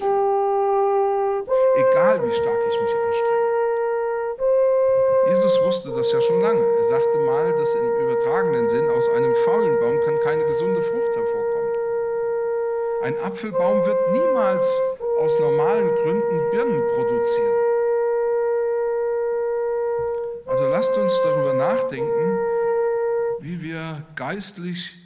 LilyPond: \new Staff \with { instrumentName = "horn" } { \time 4/4 \tempo 4 = 82 g'2 c''4 ais'4~ | ais'2 c''2 | ais'1~ | ais'1~ |
ais'2~ ais'8 c''4.~ | c''8 ais'2.~ ais'8~ | ais'1 | c''2 ais'2 | }